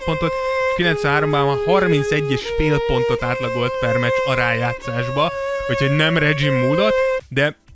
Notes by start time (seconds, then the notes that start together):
0.00 C5
0.82 G#4
2.43 A#4
3.19 C5
4.81 C#5
6.41 C5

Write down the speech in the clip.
pontot, és 93-ban már 31 és fél pontot átlagolt per meccs a rájátszásba, úgyhogy nem Regi múlott, de